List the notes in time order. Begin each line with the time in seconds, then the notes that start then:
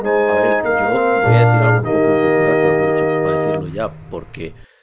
0.00 G#3 D#4 C5 G#5
0.63 A#3 A#4 F5
0.92 C4
1.22 A#2 D4
1.55 G#4
1.82 D#3 A#3 G4 D#5